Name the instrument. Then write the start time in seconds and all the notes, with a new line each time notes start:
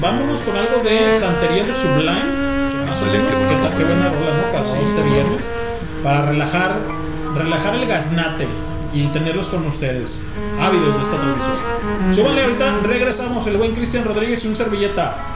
cello
0.00 A#2
0.42 A#3
0.84 A3
1.21 A#3
1.68 C4
2.04 C#4
2.88 C4
3.72 C#4
4.13 A#3
4.55 G#3
5.40 A#3
5.81 D#3
10.34 G#3
11.16 C#4
11.38 C4
11.60 A#3
11.81 G#3
11.99 F#3
12.21 D#3
12.42 G#3